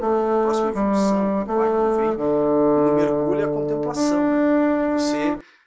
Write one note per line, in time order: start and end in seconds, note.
0.00 0.71 A3
0.74 1.45 G3
1.46 2.17 A3
2.17 3.94 D3
3.94 5.37 D4